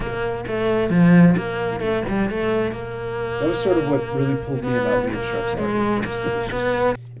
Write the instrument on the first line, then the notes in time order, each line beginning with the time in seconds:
cello
0.00 A#3
0.47 A3
0.90 F3
1.37 A#3
1.80 A3
2.08 G3
2.30 A3
2.72 A#3
4.63 B3
5.13 A#3
5.57 G#3
6.05 A#3
6.51 B3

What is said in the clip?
good. Mm-hmm. That was sort of what really pulled me about Liam Sharp's art at first. It was just it